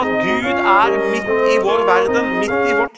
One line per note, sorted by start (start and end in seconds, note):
0.00 0.41 C4
0.00 0.42 D#4
0.00 0.21 G#4
0.00 0.41 D#5
0.23 0.44 F#4
0.41 0.82 C#4
0.41 1.24 C#4
0.41 0.83 F4
0.41 0.82 F5
0.82 1.23 G3
0.82 1.24 A#4
0.82 1.66 D#5
1.25 1.65 A3
1.25 1.67 C4
1.25 1.67 C5
1.65 2.07 A#3
1.65 2.06 F4
1.65 2.29 A#4
1.65 2.07 C#5
2.06 2.48 C4
2.06 2.47 D#4
2.06 2.47 D#5
2.30 2.88 G#4
2.47 2.88 C#4
2.47 2.88 F5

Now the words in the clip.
at Gud er midt i vår verden, midt i vårt